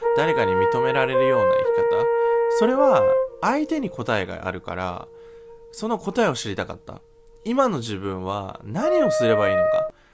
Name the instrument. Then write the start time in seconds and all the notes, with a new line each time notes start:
horn
0.01 A#4
1.11 C5
1.64 A#4
2.75 C5
3.29 A#4
8.79 D#5